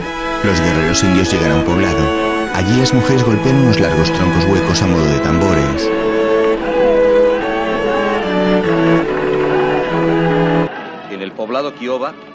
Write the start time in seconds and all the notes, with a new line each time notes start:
0.00 E4 B4 E5 G#5
0.41 D#4
0.84 C#4 E4
1.25 B3 D#5
1.64 A3 C#5 F#5
2.47 B3 D#4 B4
3.27 E3 E4 G#5
4.94 G#3 E5
5.74 A3 A4 C#5
6.58 G#3 B4
7.38 A3 A4 C#5
7.82 G#3
8.21 F#3 D4 D5
8.64 E3 E4 C#5
9.03 D3 F#4 B4
9.89 E3 E4 G#4
10.28 D4